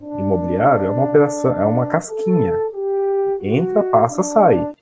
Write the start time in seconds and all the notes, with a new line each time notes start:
0.00 D4
2.07 A4
2.73 G4
3.39 F#4
4.09 D4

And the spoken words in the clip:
imobiliário é uma operação, é uma casquinha. Entra, passa, sai.